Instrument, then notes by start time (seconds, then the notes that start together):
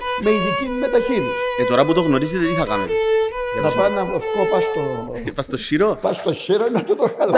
violin
0.00 B4
0.23 C#5
0.65 B4
2.43 C#5
2.66 B4
2.87 A4
3.31 B4
4.19 A4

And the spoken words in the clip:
με ειδική μεταχείριση. Ε, τώρα που το γνωρίζετε, τι θα κάνετε. Για το Να πάω να βγω πας στο, σύγκριμα. Πας στο σειρό. πας στο χείρο να του το χαλάσω.